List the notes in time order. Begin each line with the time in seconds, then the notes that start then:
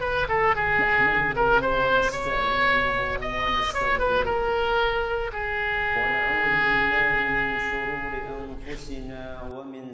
0.00 B4
0.28 A4
0.55 G#4
1.35 A#4
1.61 C5
2.12 C#5
3.21 D#5
3.73 C#5
3.98 B4
4.25 A#4
5.32 G#4